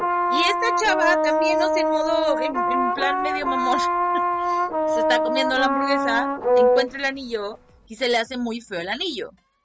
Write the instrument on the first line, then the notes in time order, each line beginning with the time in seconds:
trombone
0.00 F4
0.85 D#4
2.54 F4
2.99 F#4
3.44 F4
4.70 D#4
5.54 C#4
6.43 B3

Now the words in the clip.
y esta chava también, no sé, en modo, en, plan medio mamón, se está comiendo la hamburguesa. encuentra el anillo y se le hace muy feo el anillo.